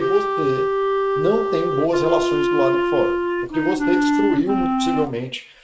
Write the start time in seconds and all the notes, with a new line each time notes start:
0.00 G4
1.90 F4
3.50 D#4
3.77 D4
4.44 C4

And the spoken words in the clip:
você não tem boas relações do lado de fora. Porque você destruiu, muito possivelmente,